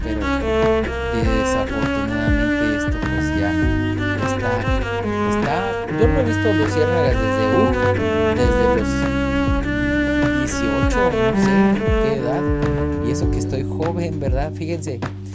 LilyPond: \new Staff \with { instrumentName = "cello" } { \time 4/4 \tempo 4 = 143 dis'8 cis'8 a4 ais4 c'4 | cis'4 d'2 dis'4~ | dis'4. d'8 c'8 b8 c'8 ais8 | gis4 ais4 dis4 dis'4 |
b4 c'4. b8 a4 | b4 cis'2 d'4~ | d'4 cis'4 b8 a8 g4 | a4 d2. | }